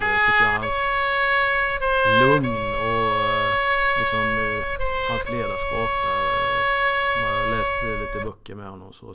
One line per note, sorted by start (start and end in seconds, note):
0.00 0.59 G#4
0.61 1.80 C#5
1.80 2.40 C5
2.42 4.79 C#5
4.79 5.24 C5
5.25 8.25 C#5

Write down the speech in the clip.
Jag tycker hans lugn och eh, liksom eh, hans ledarskap där. Eh, man har läst lite böcker med honom så.